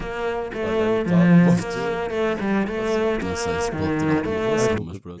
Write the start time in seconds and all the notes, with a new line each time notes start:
0.00 A#3
0.53 A3
1.05 F3
1.59 A#3
2.10 A3
2.40 G3
2.67 A3
3.20 A#3
3.72 D#3
4.24 A3